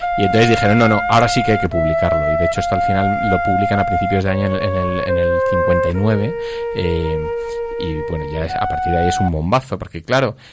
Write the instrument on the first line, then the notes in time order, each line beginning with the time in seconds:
flute
0.00 F5
1.70 E5
2.54 F5
4.23 C#5
5.07 C5
5.93 A#4
8.46 F#5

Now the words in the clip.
Y entonces dijeron, no, no, ahora sí que hay que publicarlo. Y de hecho esto al final lo publican a principios de año en, el, en el 59. Eh, y bueno, ya es, a partir de ahí es un bombazo, porque claro,